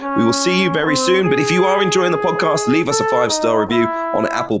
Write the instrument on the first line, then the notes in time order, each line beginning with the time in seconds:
trombone
0.00 C#4
0.86 C4
1.23 G#4
2.89 A4
3.28 D#4
3.70 E4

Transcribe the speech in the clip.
We will see you very soon. But if you are enjoying the podcast, leave us a five star review on Apple